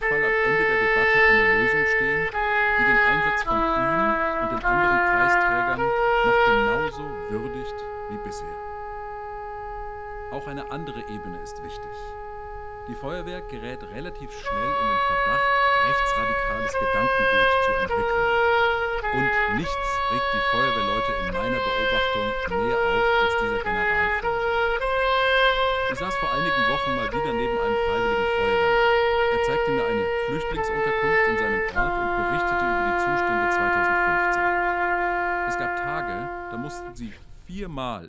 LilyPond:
\new Staff \with { instrumentName = "oboe" } { \time 4/4 \tempo 4 = 52 a'2 gis'4 e'4 | f'4 ais'4 gis'2~ | gis'1~ | gis'8 cis''2 c''4 ais'8~ |
ais'8 gis'8 cis''4. c''4 ais'8~ | ais'8 gis'8 ais'8 c''4 cis''4 ais'8~ | ais'2~ ais'8 a'4 f'8~ | f'1 | }